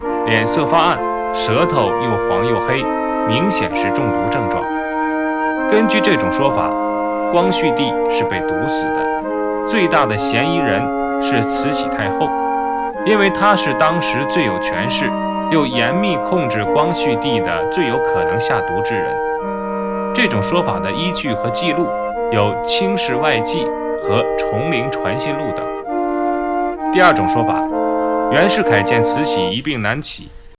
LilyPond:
<<
  \new Staff \with { instrumentName = "flute" } { \time 4/4 \tempo 4 = 65 ais'4 c''4 d''4 dis''4 | f''4 g''2 f''4~ | f''4 g''4 c''4 f''4~ | f''4 g''4 gis''2 |
ais''4 f''2 g''4~ | g''4 dis''2 f''4~ | f''4. dis''2~ dis''8 | f''4 g''4 f''2 | }
  \new Staff \with { instrumentName = "saxophone" } { \time 4/4 f'2 ais'4 a'4 | ais'2 c''2 | ais'2 gis'2~ | gis'4 ais'4 c''2 |
dis''4 c''4 ais'2~ | ais'2. c''4 | ais'1~ | ais'2 c''4 ais'4 | }
  \new Staff \with { instrumentName = "saxophone" } { \time 4/4 d'4 f'2 dis'4 | f'4 dis'2. | d'4 dis'2 cis'4~ | cis'2 dis'2~ |
dis'2 d'4 dis'4~ | dis'1~ | dis'4 d'4 g'2 | f'4 dis'2 d'4 | }
  \new Staff \with { instrumentName = "bassoon" } { \time 4/4 ais4 a4 ais4 c'4 | d'4 dis'4 c'4 gis4 | ais4 dis4 gis4 cis4 | cis'8 c'8 ais4 gis2 |
g4 gis4 ais4 dis4~ | dis4 g2 gis4 | ais2 dis4 dis'4 | d'4 dis'4 a4 ais4 | }
>>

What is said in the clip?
脸色发暗，舌头又黄又黑，明显是中毒症状。根据这种说法，光绪帝是被毒死的。最大的嫌疑人是慈禧太后，因为她是当时最有权势又严密控制光绪帝的最有可能下毒之人。这种说法的依据和记录有《清室外记》和《崇陵传信录》等。第二种说法，袁世凯见慈禧一病难起，